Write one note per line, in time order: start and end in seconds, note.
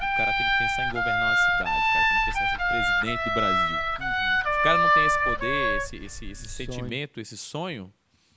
0.00 0.94 G5
0.94 1.64 F5
1.64 2.34 A5
2.34 2.58 G5
2.58 3.05 F5
3.05 3.99 E5
4.00 4.44 F#5
4.44 5.38 D5
5.39 5.86 C#5